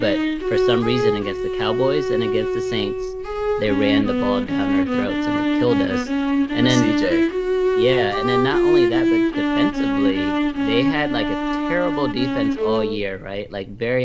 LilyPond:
\new Staff \with { instrumentName = "viola" } { \time 4/4 \tempo 4 = 148 dis'4 fis'4 gis'4 fis'4~ | fis'1 | gis'4 cis'4 b4 cis'4 | b8 d'4. cis'8 b8 cis'4 |
d'4. e'8 fis'2 | g'4 f'4 e'4 d'4 | cis'4 d'4 cis'4 d'4~ | d'2 cis'4 a4 | }